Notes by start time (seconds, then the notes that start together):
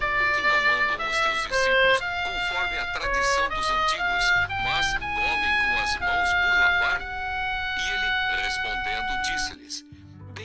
0.00 D5
0.98 E5
1.50 C5
2.00 F5
3.02 C#5
3.49 D#5
3.97 F5
4.49 G5
5.01 G#5
6.00 F5
6.99 F#5